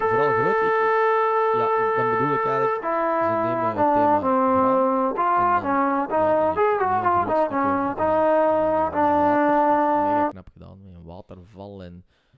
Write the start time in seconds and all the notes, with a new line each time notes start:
0.00 A4
2.82 E4
3.76 D4
4.21 C4
5.16 F4
5.62 C#4
6.10 D#4
6.56 G#4
6.79 F#4
7.03 F4
7.27 D#4
7.49 C#4
7.98 D#4
8.92 D4